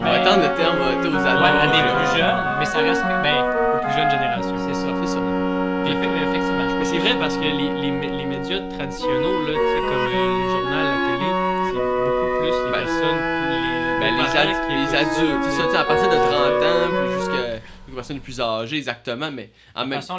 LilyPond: <<
  \new Staff \with { instrumentName = "flute" } { \time 4/4 \tempo 4 = 110 fis'4 gis'4 ais'4 b'4 | cis''2 dis''4 f''4 | fis''1~ | fis''1~ |
fis''4. ais''2 gis''8~ | gis''8 ais''4 dis''2 gis''8~ | gis''1~ | gis''4 fis''4 d''4 cis''4 | }
  \new Staff \with { instrumentName = "oboe" } { \time 4/4 cis'2 fis'4. f'8 | fis'2. gis'4 | ais'1~ | ais'1~ |
ais'8 b'4 cis''8 b'8 cis''4.~ | cis''4. b'2~ b'8~ | b'1 | cis''2~ cis''8 b'4 ais'8 | }
  \new Staff \with { instrumentName = "clarinet" } { \time 4/4 ais4 cis'2 b4 | ais8 b8 cis'8 ais8 b2 | cis'1~ | cis'1~ |
cis'8 dis'4 fis'2~ fis'8 | f'8 fis'2. e'8~ | e'1~ | e'4 fis'2. | }
  \new Staff \with { instrumentName = "bassoon" } { \time 4/4 fis4 f4 fis4 gis4 | fis8 gis8 ais8 fis8 b8 ais8 gis4 | fis1~ | fis1~ |
fis8 b4 ais8 gis8 fis4 cis'8~ | cis'8 fis4 b2 e8~ | e2 e'4. dis'8 | cis'8 b8 ais4 b4 fis4 | }
>>